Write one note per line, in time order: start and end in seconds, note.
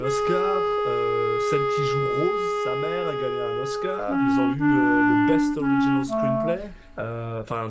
0.00 4.03 G#4
4.06 4.56 C#4
4.56 5.57 D4
5.57 6.06 C#4
6.06 6.57 A3